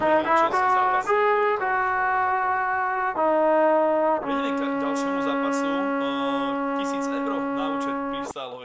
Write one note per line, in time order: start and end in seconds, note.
0.00 0.24 D#4
0.24 0.50 E4
0.52 1.04 F#4
1.06 1.59 G#4
1.60 3.16 F#4
3.16 4.21 D#4
4.22 8.29 C#4